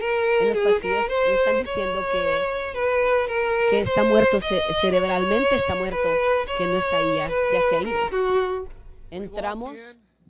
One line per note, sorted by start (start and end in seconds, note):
0.00 0.53 A#4
0.53 0.81 G#4
0.81 1.08 A#4
1.08 1.63 C5
1.65 2.74 C#5
2.74 3.27 B4
3.27 3.82 A#4
3.85 4.40 C5
4.41 4.92 D#5
4.92 5.88 C#5
5.91 6.46 B4
6.47 7.28 C#5
7.28 7.83 B4
7.85 8.11 A#4
8.11 8.66 F#4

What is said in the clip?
en los pasillos nos están diciendo que, que está muerto cerebralmente, está muerto, que no está ahí ya, ya se ha ido. Entramos